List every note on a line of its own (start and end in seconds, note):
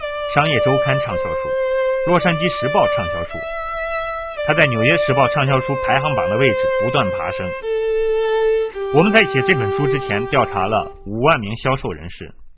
0.00 1.09 D5
1.10 2.18 C5
2.18 3.27 D5
3.29 4.36 E5
4.36 5.45 D5
5.45 7.61 C5
7.61 8.70 A4
8.73 10.91 G4